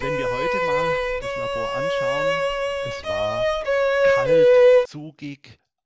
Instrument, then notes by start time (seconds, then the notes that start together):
violin
0.00 B4
1.21 C#5
3.03 D#5
3.65 C#5
4.25 B4